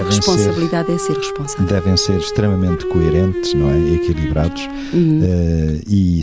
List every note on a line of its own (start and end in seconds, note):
0.00 0.18 G4
0.18 0.59 G#4
0.60 1.43 G4
1.44 2.68 G#4
2.68 2.78 G4
2.79 3.31 F#4
3.31 4.14 F4
4.14 4.34 D#4
4.34 4.96 C#4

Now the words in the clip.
responsabilidade ser, é ser responsável. Devem ser extremamente coerentes, não é? Equilibrados uhum. e,